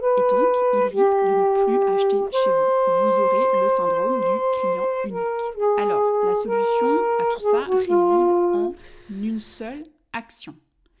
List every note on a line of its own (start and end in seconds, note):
0.00 0.90 B4
0.90 2.29 G4
2.31 5.08 C5
5.09 5.54 A#4
5.54 6.45 G#4
6.45 7.37 A#4
7.39 7.62 G#4
7.64 7.84 F#4
7.84 8.76 F4